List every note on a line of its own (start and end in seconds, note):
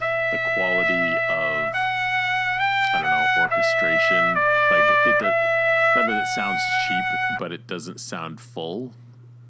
0.00 1.74 E5
1.74 2.59 F#5
2.59 3.02 G5
3.03 3.46 F#5
3.50 4.34 E5
4.34 5.21 D5
5.23 6.08 E5
6.08 7.38 F#5